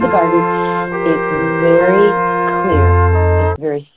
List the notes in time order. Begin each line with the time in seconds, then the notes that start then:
0.00 F3 F4 A4 C5
0.90 G4 A#4
1.34 E3
1.78 F3 F4
2.67 F2 A4
3.12 D#4